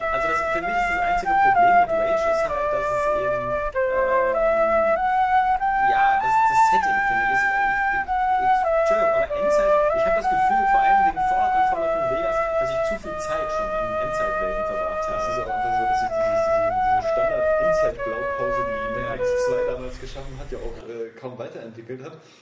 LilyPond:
\new Staff \with { instrumentName = "flute" } { \time 4/4 \tempo 4 = 97 e''4 f''4 g''8 f''8 e''4 | d''2 c''4 e''4 | fis''4 g''4 a''4 g''4~ | g''4 fis''4 e''4 d''4 |
e''8 fis''8 g''4 fis''4 e''4~ | e''4 dis''2.~ | dis''4 fis''4 e''4 fis''8 e''8 | dis''4 cis''2 b'4 | }